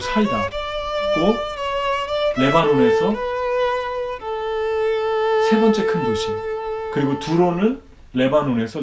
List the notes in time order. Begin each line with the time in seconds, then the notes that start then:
0.00 B4
0.24 C#5
0.51 D5
1.56 C#5
2.07 D5
2.35 E5
2.61 A4
3.14 B4
4.19 A4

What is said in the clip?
사이다 고 레바논에서 세 번째 큰 도시. 그리고 두로는 레바논에서